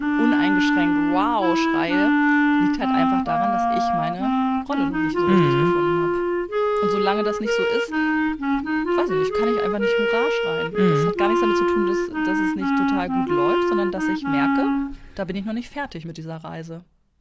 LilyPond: \new Staff \with { instrumentName = "clarinet" } { \time 4/4 \tempo 4 = 129 d'2. e'4 | d'2 c'4 ais4~ | ais4 c'4 cis'8 dis'8 f'4~ | f'2 gis'2 |
ais'4 dis'4 cis'8 dis'8 f'8 fis'8 | gis'4 ais'2 gis'4 | f'2 dis'4 cis'4 | c'8 f'4. dis'8 cis'4. | }